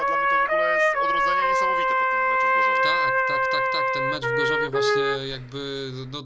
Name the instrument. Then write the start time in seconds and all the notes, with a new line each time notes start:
trumpet
0.00 C#5
0.48 D#5
0.94 C#5
1.41 C5
4.21 A#4
4.73 G#4